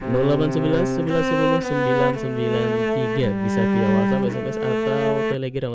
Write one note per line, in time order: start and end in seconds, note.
0.00 1.08 C3
1.08 1.62 C4
1.62 2.14 B3
2.14 3.20 A3
3.20 4.27 G3
4.32 5.35 A3